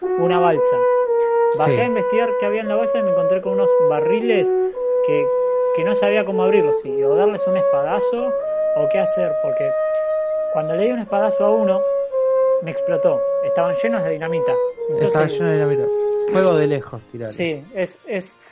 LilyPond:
\new Staff \with { instrumentName = "horn" } { \time 4/4 \tempo 4 = 114 fis'4 b'4 ais'4 b'4~ | b'4 cis''4. b'4 ais'8 | fis'4 b'2. | a'4 gis'4 cis''4 b'8 cis''8 |
dis''1~ | dis''4 cis''2 c''4 | cis''2. b'4 | ais'4 gis'2. | }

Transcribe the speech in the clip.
una balsa. Bajé a investigar qué había en la balsa y me encontré con unos barriles que, que no sabía cómo abrirlos, si o darles un espadazo o qué hacer, porque cuando le di un espadazo a uno, me explotó. Estaban llenos de dinamita. Estaban llenos de dinamita. Fuego de lejos, tirar. Sí, es, es